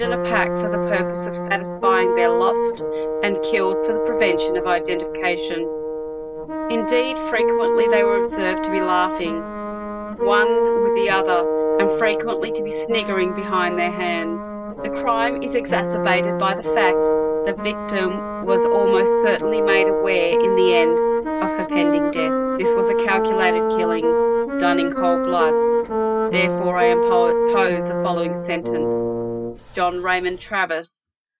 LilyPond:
\new Staff \with { instrumentName = "bassoon" } { \time 4/4 \tempo 4 = 65 f2 ais4 dis4~ | dis2. dis'4 | ais4 dis'4 gis4 ais4 | dis2 gis2 |
cis4 f4 dis4 gis4 | ais4 dis4 ais4 dis'8 d'8 | c'8 ais8 a4 ais8 cis'8 c'8 ais8 | a8 f8 ais4 f4 ais,4 | }